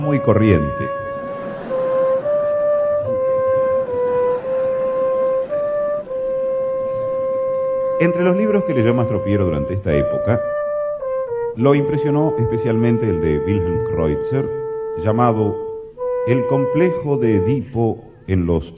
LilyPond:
\new Staff \with { instrumentName = "horn" } { \time 4/4 \tempo 4 = 109 cis''2. c''4 | d''4. c''4. b'4 | c''2 d''4 c''4~ | c''1~ |
c''2 d''2 | c''8 ais'8 a'2.~ | a'1~ | a'4 b'2 a'4 | }